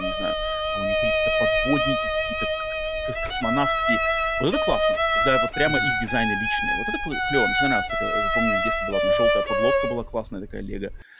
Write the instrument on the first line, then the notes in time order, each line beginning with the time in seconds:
violin
0.00 D#5
3.14 E5
3.30 F#5
3.42 E5
4.51 D#5
4.96 E5
5.53 F#5
6.07 G#5
7.10 F#5
7.89 E5
8.92 D5
9.46 C#5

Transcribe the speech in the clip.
не знаю, там у них были какие-то подводники, какие-то космонавтские, вот это классно, когда вот прямо mm-hmm. их дизайны личные. Вот это клево, мне всегда нравилось. Какие-то, я помню, в детстве была у меня желтая подлодка была классная такая Лего,